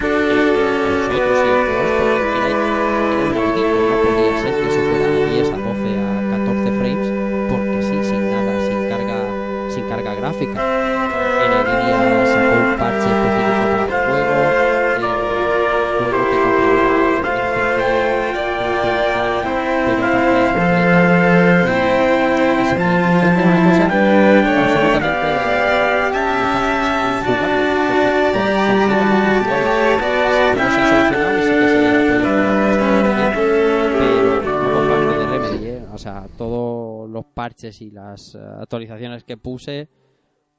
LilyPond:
<<
  \new Staff \with { instrumentName = "trumpet" } { \time 4/4 \tempo 4 = 54 d''2. cis''4 | d''1~ | d''4. e''4 f''4 e''8~ | e''8 f''4 d''4 c''4 f''8 |
g''2 f''4. g''8~ | g''8 a''4 g''4 f''4 a''8~ | a''4. ais''8 a''4. g''8 | fis''4 e''2 d''4 | }
  \new Staff \with { instrumentName = "violin" } { \time 4/4 a'4 b'2 a'4~ | a'4 b'2.~ | b'4. c''2 ais'8~ | ais'8 c''4 ais'4 g'4 c''8~ |
c''8 d''4 c''2~ c''8~ | c''4. b'8 cis''8 d''4 e''8~ | e''8 d''2 cis''8 d''8 e''8 | a'4 b'4 a'8 g'8 fis'4 | }
  \new Staff \with { instrumentName = "cello" } { \time 4/4 fis'2 e'2 | fis'4 g'2.~ | g'2~ g'8 c'4 g'8~ | g'8 f'2 e'4 f'8~ |
f'4. e'4 a'4 e'8~ | e'8 f'8 e'8 d'4 g'4.~ | g'8 fis'4 g'8 fis'8 g'8 fis'8 e'8 | d'4. cis'16 b16 cis'4 a4 | }
  \new Staff \with { instrumentName = "cello" } { \time 4/4 d'8 cis'8 b8 a8 gis4 a4 | d4 g2.~ | g4. c'8 b8 a4 g8~ | g8 a4 ais2 a8~ |
a8 ais4 c'4 f4 c'8~ | c'8 f4 g8 a8 b4 cis'8~ | cis'8 d'4 g4 a8 b8 cis'8 | d'4 g4 a4 d4 | }
>>